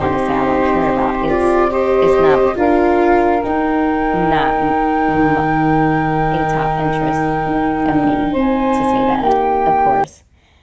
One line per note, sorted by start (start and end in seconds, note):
0.00 2.53 C4
0.00 1.27 D#4
0.00 1.69 G4
0.00 1.27 C5
1.27 1.70 F4
1.27 1.71 D5
1.70 2.55 G4
1.70 2.55 C5
1.70 2.57 D#5
2.55 3.42 D4
2.55 3.40 F4
2.55 8.32 A#4
2.55 3.42 F5
3.42 10.04 D#4
3.42 5.14 D#4
3.42 8.35 G5
5.14 7.46 D#3
7.46 7.88 D#4
7.91 8.34 D4
8.32 9.20 C4
8.32 9.17 C5
8.32 9.22 G#5
9.20 10.04 A#3
9.20 10.04 G4
9.20 10.04 G5